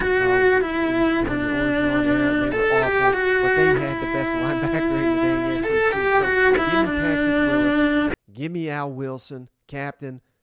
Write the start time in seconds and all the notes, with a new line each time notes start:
0.00 F#4
0.61 E4
1.28 D4
2.51 A4
2.82 G4
3.13 F#4
3.77 E4
5.63 A4
5.91 G4
6.23 F#4
6.57 E4
6.84 D4